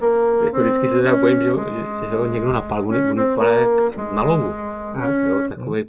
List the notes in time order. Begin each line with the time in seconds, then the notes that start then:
0.00 A#3
0.52 C4
1.03 C#4
1.55 G#3
2.89 C#4
3.16 C4
3.38 A#3
3.96 G#3
4.97 C#4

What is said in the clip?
jako vždycky se teda bojím, že, že, že ho někdo napadl, on, on vypadá jak na lovu. Aha. Jo, takový hmm.